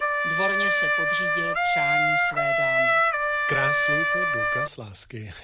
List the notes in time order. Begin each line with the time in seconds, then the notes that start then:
0.00 D5
1.54 F5
2.36 E5
3.12 D5